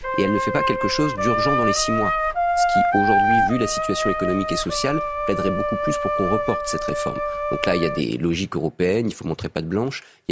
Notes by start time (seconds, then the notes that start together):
0.03 C5
1.17 D5
1.74 D#5
2.34 F5
2.91 G5
3.48 D#5
4.67 D5